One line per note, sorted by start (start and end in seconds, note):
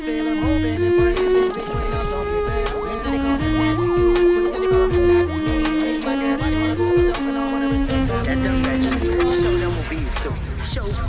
0.00 0.75 D#4
0.76 1.14 F4
1.14 1.50 F#4
1.50 3.00 G#4
3.03 3.39 C#4
3.39 3.76 D#4
3.76 4.51 F4
4.53 4.89 F#4
4.89 5.27 F4
5.27 6.02 D#4
6.02 6.38 C#4
6.38 6.75 D#4
6.76 7.14 F4
7.16 7.87 C#4
7.87 8.06 C4
8.08 8.24 A#3
8.24 8.99 C4
9.00 9.75 F4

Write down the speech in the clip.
feel I'm hoping and praying things between us don't get better. Things that they coming after you, women said they coming after me. Seems like everybody wanna go for self and don't wanna respect back. That dumb Reggie, show them what we used to. Show